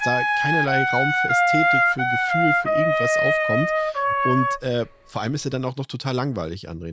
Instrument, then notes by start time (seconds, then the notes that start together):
trumpet
0.00 G#5
0.66 F#5
1.29 F5
1.98 F#5
2.30 F5
2.65 D#5
3.94 C#5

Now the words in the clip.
da keinerlei Raum für Ästhetik, für Gefühl, für irgendwas aufkommt. Und äh, vor allem ist er dann auch noch total langweilig, André.